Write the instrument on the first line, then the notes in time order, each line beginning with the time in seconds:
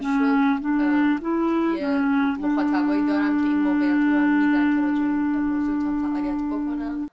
clarinet
0.00 C#4
0.60 D4
1.20 E4
1.78 C#4
2.39 D4